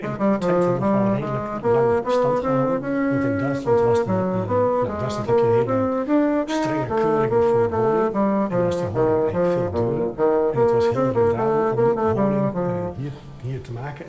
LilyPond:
\new Staff \with { instrumentName = "bassoon" } { \time 4/4 \tempo 4 = 148 gis8 g8 f4 g4 gis4 | ais4 b4 c'4 cis'4~ | cis'4 ais4 fis4 b4 | gis4 ais4 c'4 d'4 |
dis'4 a4 ais4 a4 | g4 f4 dis4 f4 | ais,4 dis4 ais4 c'8 ais8 | a4 ais8 a8 g4 f4 | }